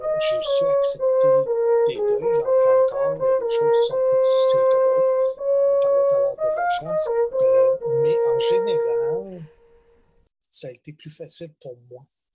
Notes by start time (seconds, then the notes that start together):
0.00 D#5
0.45 C#5
0.98 C5
1.46 A#4
1.95 G#4
2.22 A#4
2.44 C5
2.91 C#5
3.19 C5
3.41 A#4
3.90 C5
5.37 C#5
6.37 D#5
6.57 F5
6.85 D#5
7.06 A#4
7.31 C5
7.80 A#4